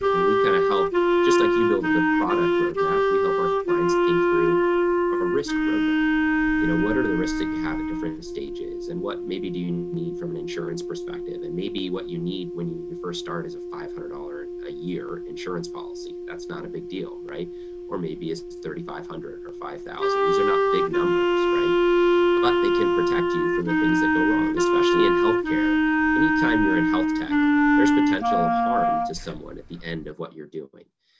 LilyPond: \new Staff \with { instrumentName = "clarinet" } { \time 4/4 \tempo 4 = 66 g'4 f'4 dis'8 f'8 g'4 | f'2 dis'2~ | dis'4 f'2.~ | f'1~ |
f'1~ | f'2 g'4 f'4~ | f'2 dis'4 f'4 | dis'2 d'4 ais4 | }